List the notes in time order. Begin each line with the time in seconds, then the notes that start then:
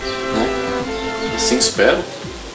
0.00 C4 G4 E5
0.46 B3
0.84 A3 A4 F5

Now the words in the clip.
né? Assim espero.